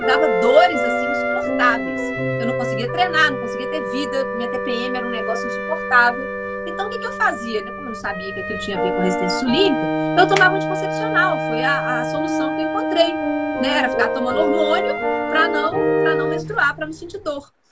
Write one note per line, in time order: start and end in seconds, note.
0.00 0.72 A3
0.00 0.73 A4
0.00 0.72 C5
0.00 1.42 F5
0.72 1.43 B3
0.72 8.72 G4
0.72 1.79 D5
1.42 2.15 C4
1.42 2.85 E5
1.82 1.96 C5
1.96 2.14 B4
2.15 2.86 C3
2.15 2.86 C5
2.86 8.74 G3
2.86 7.32 B4
2.86 8.04 D5
7.32 13.54 A#4
8.04 8.75 D#5
8.72 9.46 A#3
8.72 9.43 D4
8.72 9.47 F5
9.47 12.15 D#3
9.47 15.00 D#4
9.47 14.28 G5
12.15 13.19 D#4
13.19 13.55 D4
13.54 13.92 C4
13.54 14.97 C5
13.93 14.29 A#3
14.28 14.98 G#3
14.28 15.71 F5
14.97 15.69 A#3
14.97 15.72 D4
14.97 15.33 A#4
15.35 15.69 G#4
15.69 16.43 D#3
15.69 16.43 A#3
15.69 16.41 G4
15.69 16.42 D#5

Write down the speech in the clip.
dava dores assim insuportáveis. Eu não conseguia treinar, não conseguia ter vida, minha TPM era um negócio insuportável. Então, o que, que eu fazia? Né? Como eu não sabia que aquilo tinha a ver com resistência insulínica, eu tomava anticoncepcional. Foi a, a solução que eu encontrei. Né? Era ficar tomando hormônio para não para não menstruar, para não sentir dor.